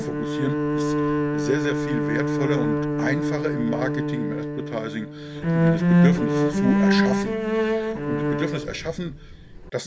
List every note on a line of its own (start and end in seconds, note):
0.00 5.42 D3
5.42 5.79 E3
5.79 6.15 F3
6.16 6.52 D3
6.52 7.25 G3
7.25 7.95 A3
7.95 8.67 D3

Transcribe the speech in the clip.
fokussieren, ist sehr, sehr viel wertvoller und einfacher im Marketing, im Advertising, wie das Bedürfnis zu erschaffen. Und das Bedürfnis erschaffen, das